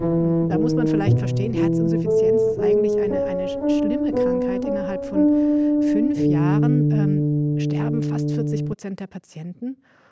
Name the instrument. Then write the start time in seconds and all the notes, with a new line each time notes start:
tuba
0.00 E3
0.50 D#3
1.05 B2
1.54 E3
2.04 A3
2.57 G#3
3.09 C#4
3.61 D4
4.13 B3
4.62 C#4
5.13 D4
6.16 D3